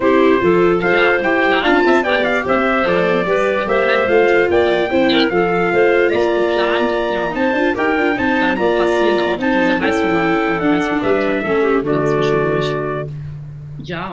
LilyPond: <<
  \new Staff \with { instrumentName = "trumpet" } { \time 4/4 \tempo 4 = 147 c''2 f''4 g''4 | a''4 g''8 f''8 e''4 d''4~ | d''4 e''4 f''4 g''4~ | g''4 f''2 ais''4~ |
ais''2 a''4 g''4 | a''4 ais''2 a''4 | g''2 fis''4 e''4~ | e''4 d''2. | }
  \new Staff \with { instrumentName = "clarinet" } { \time 4/4 g'4 a'4 c''2 | f''8 e''8 d''4 c''2 | b'4 c''2 d''4 | c''8 ais'8 a'4 c''4 d''4~ |
d''2 c''4 ais'4 | c''4 d''2 c''4 | a'2. b'4 | a'8 g'8 fis'2. | }
  \new Staff \with { instrumentName = "viola" } { \time 4/4 e'4 f'4 a'4 g'4 | f'4 g'2 a'4 | g'2 f'2 | e'4 f'2.~ |
f'2 dis'8 f'8 g'8 f'8 | dis'4 f'2 dis'4 | e'2 d'2 | cis'4 a2. | }
  \new Staff \with { instrumentName = "tuba" } { \time 4/4 c'4 f4 f'4 e'4 | d'8 c'8 b4 c'4 f4 | g4 ais4 a4 ais4 | c'4 f4 a4 ais4~ |
ais2 c'8 d'8 dis'8 d'8 | c'4 ais2 c'4 | cis'2 d'4 g4 | a4 d2. | }
>>